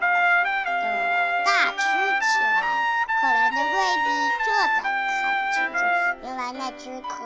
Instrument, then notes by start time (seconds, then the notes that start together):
trumpet
0.00 F5
0.44 G5
0.65 F5
1.76 G5
2.20 A5
2.62 A#5
3.08 A5
3.51 A#5
4.38 A5
4.83 G5
5.73 F5